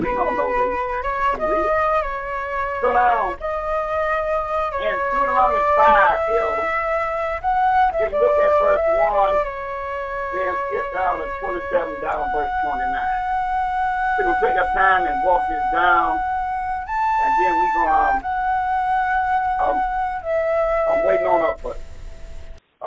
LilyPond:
\new Staff \with { instrumentName = "flute" } { \time 4/4 \tempo 4 = 89 b'4. cis''8 dis''4 cis''4~ | cis''4 dis''2 cis''4 | d''4 e''2 fis''8. e''16 | d''4 e''8 d''8 cis''2~ |
cis''2 fis''2~ | fis''1~ | fis''4 a''4. g''8 fis''4~ | fis''2 e''2 | }